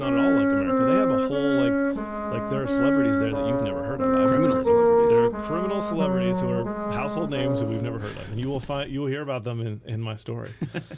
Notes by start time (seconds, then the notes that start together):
0.00 C#4
0.65 C4
1.30 C#4
1.95 G#3
2.62 C#4
3.31 C#3
3.97 C4
4.64 A#3
5.31 G#3
5.97 F#3
6.63 G#3
7.29 C#3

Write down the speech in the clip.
not at all like America. They have a whole like. Like there are celebrities there that you've never heard of. I've Criminal never heard celebrities. Of. There are criminal celebrities who are household names who we've never heard of, and you will find you will hear about them in, in my story.